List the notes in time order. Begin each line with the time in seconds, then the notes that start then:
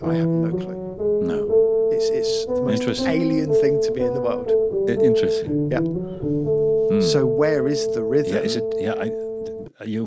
0.02 E3
0.51 F#3
0.98 G#3
1.49 A3
2.47 B3
2.98 C4
3.47 A3
3.98 B3
4.45 A3
4.71 G3
4.95 A3
5.45 D3
5.74 E3
5.93 F#3
6.22 D3
6.43 A3